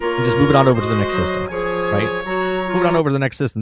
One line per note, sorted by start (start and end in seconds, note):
0.00 0.75 A#3
0.00 0.74 F4
0.00 0.74 A#4
0.00 0.74 C#5
0.74 1.12 G#3
0.74 1.49 F#4
0.74 1.49 C5
0.74 1.47 D#5
1.12 1.49 F#3
1.47 2.24 F3
1.47 2.24 G#4
1.47 3.00 C#5
1.47 2.22 G#5
2.24 2.99 F#3
2.24 2.62 F#4
2.24 2.99 A#5
2.65 3.00 F4